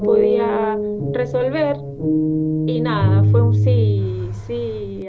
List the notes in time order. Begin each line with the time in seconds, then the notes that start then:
0.00 G#3
0.99 C#3
1.98 D#3
3.00 G#2